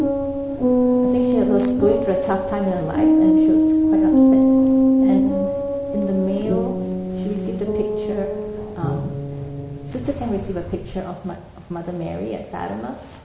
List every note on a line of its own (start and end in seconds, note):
0.00 0.59 C#4
0.60 1.78 B3
1.79 2.94 C#4
2.94 4.11 D#4
4.11 5.26 C4
5.26 6.44 C#4
6.48 7.65 F#3
7.65 8.82 G#3
8.82 9.99 C#3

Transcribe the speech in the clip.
I think she was going through a tough time in her life and she was quite upset. And in the mail, she received a picture. Um, Sister Tang received a picture of, of Mother Mary at Fatima,